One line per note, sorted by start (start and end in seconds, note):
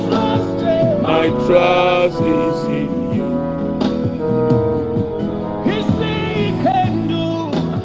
0.00 1.05 F#2
1.06 2.10 B2
2.10 3.15 E3
3.15 4.17 C#3
4.17 5.22 D#3
5.26 6.32 G#2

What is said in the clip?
trust is. my trust is in you He say he can do.